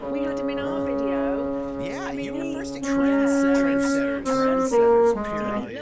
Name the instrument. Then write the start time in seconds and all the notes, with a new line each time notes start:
bassoon
0.00 C#3
2.80 C#4
4.24 C4
4.70 A#3
5.14 G#3